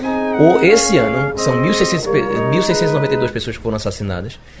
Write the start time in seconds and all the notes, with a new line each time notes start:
0.00 C4 D#4 G#4 G#5
0.33 F#5
0.66 C#4 F5
1.33 G#3 C4 D#5
1.99 G3 A#3 A#4 C#5
2.33 D#4
2.68 G#3 G#4 B4